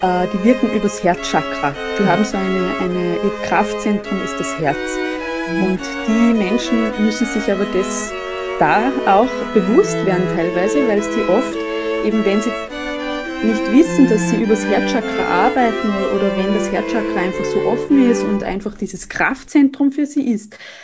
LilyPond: <<
  \new Staff \with { instrumentName = "violin" } { \time 4/4 \tempo 4 = 104 dis''2 e''4 fis''4 | e''4 dis''2 e''4 | fis''4 gis''4 fis''8 e''8 dis''8 e''8 | fis''4 e''2 dis''4 |
e''2 cis''4 e''4 | cis''4 e''4 fis''8 g''4. | a''4 g''4 f''4 e''4 | d''4 c''2 b'4 | }
  \new Staff \with { instrumentName = "violin" } { \time 4/4 c''2 cis''4 dis''4 | cis''4 c''2 cis''4 | b'2 cis''4 b'8 cis''8 | dis''2 cis''4 b'4~ |
b'4 a'8 gis'8 a'4 b'4 | a'4 cis''4 d''4 c''4~ | c''4 b'4 a'4 g'8 c''8~ | c''8 b'4. a'4 g'4 | }
  \new Staff \with { instrumentName = "viola" } { \time 4/4 gis'2. a'4 | gis'1 | fis'4 e'4 cis'4 fis'8 e'8 | dis'8 cis'8 b4 fis'2 |
b4 e'2.~ | e'2 d'4 e'4 | f'8 e'8 d'4 c'8 d'8 e'16 f'16 g'8~ | g'8 f'8 e'4 fis'4 d'4 | }
  \new Staff \with { instrumentName = "cello" } { \time 4/4 gis2 cis'4 c'4 | cis'4 gis2 cis'4 | dis'4 e'4 ais4 b4~ | b8 ais8 gis4 ais4 b8 a8 |
gis8 fis8 e4 a4 gis4 | a2 b4 c'4 | f4 g4 a8 b8 c'4 | g4 a4 d4 g4 | }
>>